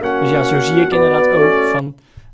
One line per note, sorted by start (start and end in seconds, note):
0.00 0.90 A#3
0.00 0.90 C#4
0.00 1.79 F#4
0.00 0.91 F#5
0.91 1.35 B3
0.91 1.38 B3
0.91 1.79 D5
1.35 1.79 A3
1.35 1.79 C#4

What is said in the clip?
Dus ja, zo zie ik inderdaad ook van,